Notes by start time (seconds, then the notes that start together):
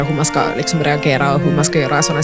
0.00 A#3 D4 A#4 F5
0.55 A3 C4 C5
1.12 F3 F4
1.41 D#5
1.69 A#3 A#4 C#5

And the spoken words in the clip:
och hur man ska liksom reagera och hur man ska göra i sådana